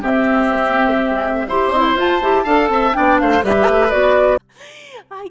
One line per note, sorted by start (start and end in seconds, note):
0.00 1.47 C4
0.00 1.48 C4
0.00 1.46 G4
0.00 1.48 E5
1.47 1.71 E4
1.47 1.74 G4
1.47 2.43 C5
1.47 1.97 C6
1.71 1.95 C4
1.71 1.97 E4
1.95 2.19 F4
1.95 2.21 F4
1.95 2.93 A5
2.21 2.44 E4
2.21 2.46 G4
2.43 2.68 D4
2.43 2.92 A4
2.43 2.68 F5
2.68 2.93 C4
2.68 2.96 E5
2.92 3.21 B3
2.92 3.41 D4
2.92 3.21 D5
2.92 3.18 G5
3.19 3.42 A3
3.19 3.44 C5
3.19 3.43 F5
3.42 3.67 G3
3.42 3.90 G4
3.42 4.37 B4
3.42 3.89 E5
3.67 3.92 A3
3.89 4.37 B3
3.89 4.37 F#4
3.89 4.37 D5